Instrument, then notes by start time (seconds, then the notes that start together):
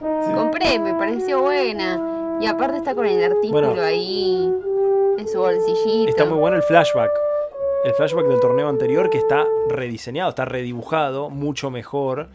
horn
0.01 D#4
0.56 E4
1.14 F#4
1.73 E4
2.90 G#4
3.48 A4
3.74 G#4
4.05 F#4
4.62 G4
5.22 A4
6.35 D5
7.51 C#5
8.08 B4
8.64 A4